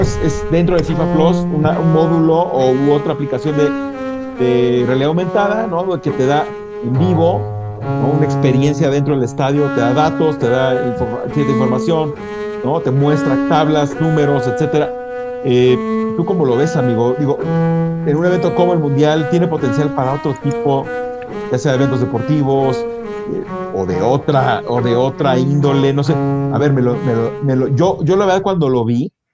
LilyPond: \new Staff \with { instrumentName = "double bass" } { \time 4/4 \tempo 4 = 69 gis4 f4 fis4 gis4 | cis'8 c'8 ais8 gis8 fis4 gis4 | gis,4 cis2 cis'4 | b4 a4 gis4 cis'4 |
b2 a4 b4 | e4 ais4 b8 cis'8 dis'8 ais8 | b8 gis8 cis'8 c'8 ais8 gis8 fis8 dis8 | gis8 fis8 f8 dis8 cis4 gis4 | }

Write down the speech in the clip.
Es, es dentro de FIFA Plus una, un módulo o u otra aplicación de, de realidad aumentada, ¿no? Que te da en vivo, ¿no? Una experiencia dentro del estadio, te da datos, te da cierta información, ¿no? Te muestra tablas, números, etcétera. Eh, ¿Tú cómo lo ves, amigo? Digo, en un evento como el Mundial, ¿tiene potencial para otro tipo, ya sea eventos deportivos eh, o de otra, o de otra índole? No sé. A ver, me lo, me lo, me lo, yo, yo la verdad cuando lo vi,